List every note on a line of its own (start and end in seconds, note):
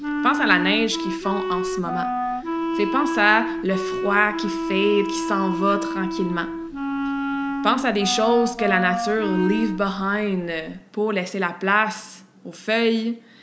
0.00 0.89 D4
0.89 1.20 E4
1.21 1.82 F#4
1.82 2.42 B3
2.42 3.65 E4
3.66 4.27 F#4
4.27 6.71 E4
6.71 7.94 C#4
7.94 8.55 B3
8.55 9.16 A#3
9.17 9.78 D#4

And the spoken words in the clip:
Pense à la neige qui fond en ce moment. sais, pense à le froid qui fade, qui s'en va tranquillement. Pense à des choses que la nature leave behind pour laisser la place aux feuilles,